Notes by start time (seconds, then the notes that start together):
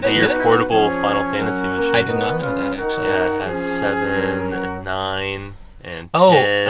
0.00 B2 D#4 F#4 B4
0.69 F3 C#4 G#4 C#5
1.36 F#3 F#4 A#4
1.75 A#3
2.06 D#3 B3 B4
2.41 C#3 C#4 F4
2.76 D#3 D#4 F#4 A#4
3.41 F3 C#4 G#4
4.13 F#3 A#4
4.49 F#4